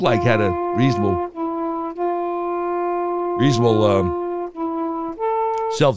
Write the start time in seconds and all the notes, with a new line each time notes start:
0.00 F4
1.31 E4
1.93 F4
4.51 E4
5.16 A4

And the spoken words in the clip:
like had a reasonable, reasonable um, self